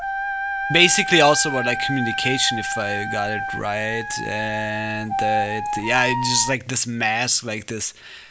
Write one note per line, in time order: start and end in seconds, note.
0.00 3.61 G5
3.62 5.07 G#5
5.09 5.45 G5
5.45 5.81 G#5
5.81 6.53 A#5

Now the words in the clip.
basically also about like communication if i got it right and uh, it, yeah it's just like this mask like this